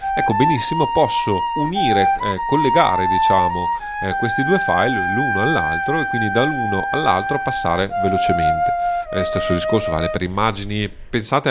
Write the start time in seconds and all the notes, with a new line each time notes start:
0.00 G5
0.29 A5
0.55 A#5
1.74 G5
2.18 B5
2.36 A#5
2.94 A5
3.49 A#5
3.79 G#5
4.09 G5
7.88 F5
9.05 D#5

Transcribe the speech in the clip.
ecco benissimo posso unire, eh, collegare diciamo eh, questi due file l'uno all'altro e quindi dall'uno all'altro passare velocemente. Eh, stesso discorso vale per immagini, pensate